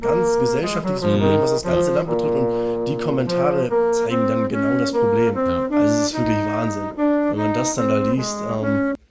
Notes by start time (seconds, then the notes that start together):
0.01 A#3
0.62 G#3
0.83 F#3
1.00 F3
1.18 D#3
1.63 F3
2.06 A#2
3.26 F3
3.69 A#3
4.09 C4
4.51 C#4
4.92 A#3
5.34 C4
5.69 D4
6.12 D#4
6.96 D4
7.36 D#4
7.76 C4
8.16 G#3
8.61 C#4